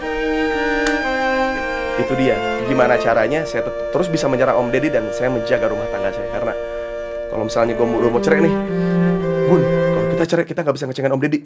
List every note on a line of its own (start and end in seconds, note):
0.00 0.53 D#4
0.00 2.09 D#4
0.00 1.02 A#4
0.00 2.08 G5
0.53 1.02 D4
1.02 1.55 C4
1.02 3.12 C5
1.58 2.07 A#3
2.07 3.12 A3
2.07 8.14 F4
2.07 2.61 F5
2.64 3.13 D#5
3.12 7.62 A#3
3.12 10.23 A#4
3.12 9.18 D5
7.64 8.14 A3
8.14 8.67 G3
8.14 10.24 G4
8.68 9.19 F3
9.19 10.24 E3
9.19 10.26 C5